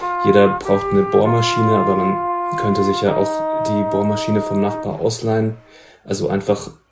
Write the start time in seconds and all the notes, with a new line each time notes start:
0.00 F4
0.64 G4
1.24 F4
3.06 D#4